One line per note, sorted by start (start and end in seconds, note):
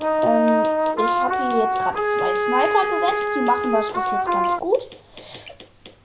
0.00 0.97 D#4
0.97 1.28 F4
1.28 1.93 F#4
1.95 3.91 G#4
3.94 4.26 F#4
4.26 4.59 F4